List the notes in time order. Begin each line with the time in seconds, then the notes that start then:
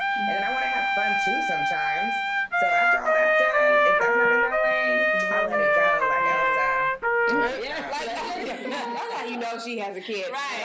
0.00 G5
2.51 F5
3.04 D#5
3.52 D5
3.99 A#4
4.50 D#5
5.51 D5
6.00 C5
7.02 A#4